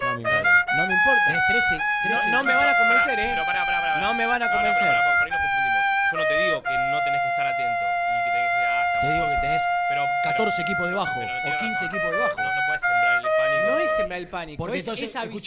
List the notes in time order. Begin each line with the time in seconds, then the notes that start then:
0.00 C#5
0.24 D#5
0.43 F5
0.67 F#5
0.89 G#5
1.33 F#5
1.78 G#5
2.44 F5
3.07 G5
4.41 F5
5.30 G5
6.14 D#5
6.64 F5
11.03 F#5
11.92 D#5
12.11 D5
12.36 F#5
12.82 F5
13.23 D#5